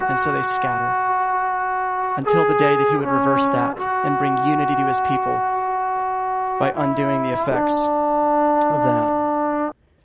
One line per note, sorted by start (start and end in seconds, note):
0.00 2.22 F#4
2.25 3.00 G#4
3.01 3.76 C#4
3.76 6.75 F#4
6.75 7.50 E4
7.52 9.72 D4